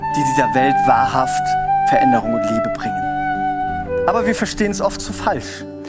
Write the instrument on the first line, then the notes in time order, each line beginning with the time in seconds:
flute
0.00 A5
0.54 G5
1.11 F#5
1.66 G5
2.22 E5
2.79 F#5
3.85 B4